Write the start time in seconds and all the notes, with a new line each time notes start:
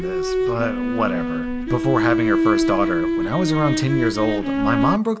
0.00 F#4
0.57 B3
1.67 E4
3.31 D#4
3.87 E4
4.14 D#4
4.42 C#4